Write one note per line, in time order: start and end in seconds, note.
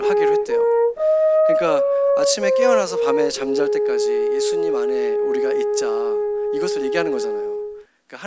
0.00 0.47 G#4
0.48 0.95 A#4
0.96 1.65 D#5
1.65 2.37 C#5
2.38 2.86 C5
2.86 3.34 A#4
3.36 7.85 G#4